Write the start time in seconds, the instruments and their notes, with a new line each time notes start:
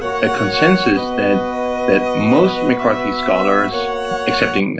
0.00 tuba A#3, trombone F#4, violin C#5 F#5
0.94 tuba B3, violin B4 D#5
2.78 violin E5
3.71 tuba A#3, violin C#5 F#5